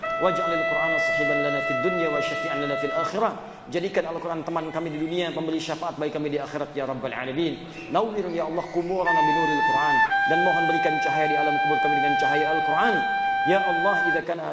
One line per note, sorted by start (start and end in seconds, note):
0.02 3.11 E5
3.11 9.05 F#5
9.05 10.09 A5
10.09 14.23 G5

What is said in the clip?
waj'alil Qur'ana sahiban lana fid dunya wa syafi'an lana fil akhirah jadikan Al-Qur'an teman kami di dunia pemberi syafaat bagi kami di akhirat ya rabbal alamin nawwir ya Allah kuburana bi nuril Qur'an dan mohon berikan cahaya di alam kubur kami dengan cahaya Al-Qur'an Ya Allah, idza kana